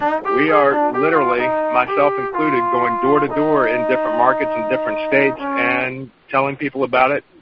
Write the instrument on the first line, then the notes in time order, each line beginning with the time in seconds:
trombone
0.00 D#4
0.24 G4
0.48 G#4
0.71 D4
0.93 G4
1.14 F4
1.38 D#4
1.87 G4
2.33 F4
3.30 D#4
5.38 C#4